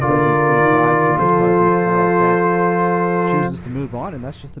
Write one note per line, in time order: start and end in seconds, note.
0.00 0.57 D3
0.00 3.53 F4
0.00 1.18 A#4
0.00 1.18 D5
0.57 1.16 D#3
1.17 3.52 F3
1.17 3.53 A4
1.17 3.54 C5